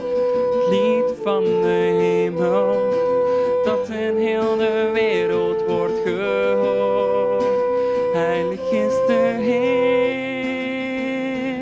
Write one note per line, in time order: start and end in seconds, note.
0.00 1.17 B4
1.17 2.32 A4
2.32 3.87 B4
3.90 6.23 A4
6.23 8.56 B4
8.56 9.34 C5
9.35 10.12 B4